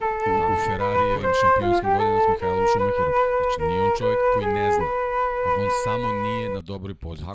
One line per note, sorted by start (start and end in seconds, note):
0.00 0.78 A4
0.78 1.18 B4
1.22 1.61 C5
1.61 1.81 F4
1.83 1.98 G4
1.98 2.38 A4
2.41 2.78 A#4
2.78 3.58 B4
3.58 3.98 A#4
4.01 4.41 B4
4.41 4.79 G#4
4.79 6.59 B4